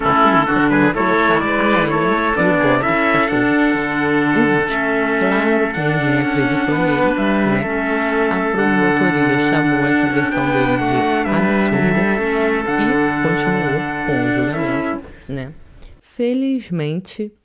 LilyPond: <<
  \new Staff \with { instrumentName = "trumpet" } { \time 4/4 \tempo 4 = 128 a'4. b'8 cis''4 d''4 | cis''4 d''4 e''4 fis''4~ | fis''2 e''2~ | e''16 fis''2. e''8.~ |
e''2~ e''16 fis''4.~ fis''16~ | fis''2 g''4 fis''4 | e''2. fis''4~ | fis''2. e''4 | }
  \new Staff \with { instrumentName = "oboe" } { \time 4/4 e'4 fis'8 gis'8 a'4 b'4 | a'4. gis'8 a'2~ | a'1~ | a'2~ a'16 b'4.~ b'16~ |
b'16 a'2.~ a'8.~ | a'2 b'4 fis'4 | b'4 a'2.~ | a'1 | }
  \new Staff \with { instrumentName = "clarinet" } { \time 4/4 cis'4 d'4 e'2~ | e'4 d'4 e'4 d'4~ | d'2 cis'2~ | cis'16 d'2.~ d'8.~ |
d'16 cis'2 d'4.~ d'16~ | d'1~ | d'2 cis'4 d'4~ | d'2. e'4 | }
  \new Staff \with { instrumentName = "cello" } { \time 4/4 a4 d4 a4 gis4 | a4 b4 cis'4 d'4 | d2 a2~ | a16 d'4 cis'4 b4 g8.~ |
g16 a2 d4.~ d16~ | d4 d'8 cis'8 b4 a4 | g4 fis8 g8 a4 d4~ | d2 d'4 cis'4 | }
>>